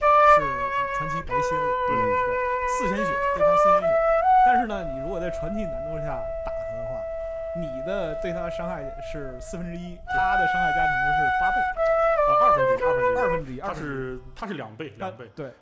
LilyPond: \new Staff \with { instrumentName = "flute" } { \time 4/4 \tempo 4 = 143 d''4 cis''2 b'4~ | b'2. cis''4 | d''4 e''4 fis''4 e''4~ | e''1~ |
e''1~ | e''1 | fis''1 | e''4 d''4 c''8 b'4. | }